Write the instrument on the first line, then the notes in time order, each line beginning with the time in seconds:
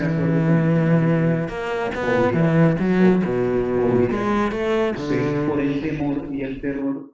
cello
0.00 E3
1.48 A#3
1.94 B3
2.33 E3
2.79 F#3
3.24 B2
4.09 G#3
4.51 A3
4.96 D3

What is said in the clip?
de acuerdo con el tema LGBT, homofobia, transfobia, usted por el temor y el terror